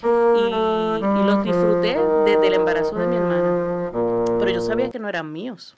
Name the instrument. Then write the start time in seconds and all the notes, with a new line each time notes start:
bassoon
0.02 A#3
0.50 A3
1.00 G3
1.45 F3
1.93 D#3
2.95 F3
3.91 A#2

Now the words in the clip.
Y, y los disfruté desde el embarazo de mi hermana pero yo sabía que no eran míos.